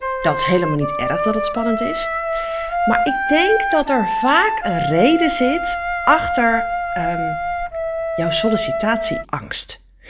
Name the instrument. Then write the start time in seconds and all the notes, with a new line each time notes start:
flute
0.00 C5
0.79 D5
1.54 E5
2.69 F5
3.05 G5
3.85 A5
4.61 F5
7.71 E5